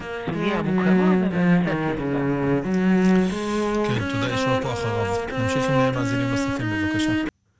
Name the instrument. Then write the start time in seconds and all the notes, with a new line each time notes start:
cello
0.00 A#3
0.33 G#3
0.64 F#3
1.32 F3
1.64 D#3
1.98 C#3
2.63 F#3
3.31 G#3
3.98 C#4
4.29 C4
4.62 A#3
5.30 C4
5.94 C#4
6.60 D#4